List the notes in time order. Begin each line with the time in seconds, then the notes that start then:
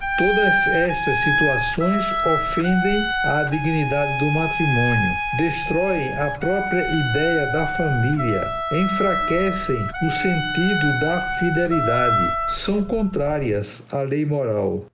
0.00 G5
0.88 G#5
1.79 E5
2.63 F#5
3.51 G#5
6.41 F#5
8.17 E5
9.92 F#5
11.69 E5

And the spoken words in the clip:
Todas estas situações ofendem a dignidade do matrimônio, destroem a própria ideia da família, enfraquecem o sentido da fidelidade, são contrárias à lei moral.